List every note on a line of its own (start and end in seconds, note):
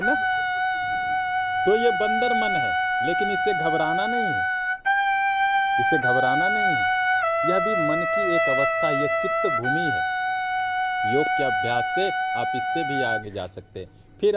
0.00 4.80 F#5
4.84 6.02 G5
6.02 7.22 F#5
7.22 9.62 E5
9.63 13.23 F#5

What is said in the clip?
ना? तो ये बंदर मन है, लेकिन इससे घबराना नहीं है। इससे घबराना नहीं है। यह भी मन की एक अवस्था, यह चित्त भूमि है। योग के अभ्यास से आप इससे भी आगे जा सकते हैं। फिर